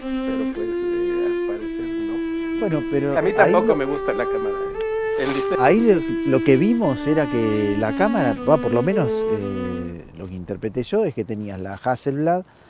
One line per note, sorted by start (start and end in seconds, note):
0.00 0.52 C4
0.55 1.59 F4
1.61 3.17 E4
3.18 3.70 A4
3.70 4.74 G4
4.74 5.24 A4
5.24 5.76 G4
5.76 6.80 E4
6.82 7.85 D4
7.85 8.36 C#4
8.36 8.88 B3
8.89 9.41 A3
9.41 9.93 B3